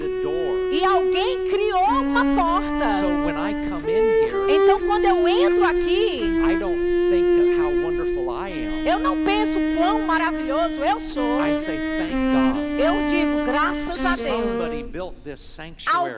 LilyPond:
\new Staff \with { instrumentName = "viola" } { \time 4/4 \tempo 4 = 129 fis'1 | cis'4~ cis'16 d'2~ d'8.~ | d'16 a'4 g'4 f'4.~ f'16~ | f'4~ f'16 e'4 f'4.~ f'16~ |
f'2~ f'16 dis'4.~ dis'16~ | dis'1 | d'4 dis'4 c'4 d'4~ | d'2 c'8 ais4. | }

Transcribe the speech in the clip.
a door. E alguém criou uma porta. So when I come in here, Então, quando eu entro aqui, I don't think how wonderful I am. eu não penso quão maravilhoso eu sou. I say, thank God. Eu digo, graças a Deus. Somebody built this sanctuary.